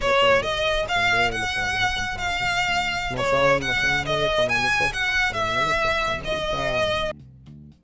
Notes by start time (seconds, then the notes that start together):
0.01 C#5
0.42 D#5
0.88 F5
1.31 F#5
2.17 F5
3.17 C#5
3.61 F#5
4.05 D#5
4.48 G#5
4.93 F#5
5.33 E5
6.24 D#5